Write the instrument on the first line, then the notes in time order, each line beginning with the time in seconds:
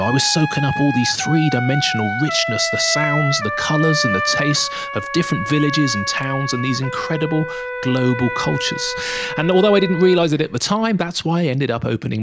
trumpet
0.00 G#5
1.18 F#5
2.27 E5
3.41 D5
4.54 C#5
6.82 B4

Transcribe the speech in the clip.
I was soaking up all these three dimensional richness, the sounds, the colours, and the tastes of different villages and towns and these incredible global cultures. And although I didn't realize it at the time, that's why I ended up opening